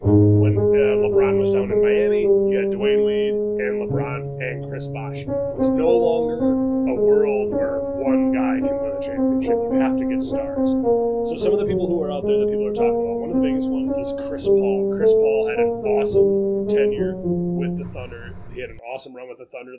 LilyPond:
\new Staff \with { instrumentName = "tuba" } { \time 4/4 \tempo 4 = 108 gis,4 gis4 g4 gis4 | g4 gis2 cis4~ | cis4. cis'8 c'8 ais4 c'8~ | c'8 gis4 cis'4 c'4 cis'8~ |
cis'8 c'8 ais8 c'4 cis'8 c'8 ais8~ | ais8 gis8 fis4 gis4 ais4 | c'4 cis'4 g4 a4 | ais8 gis8 g4 gis8 fis8 f4 | }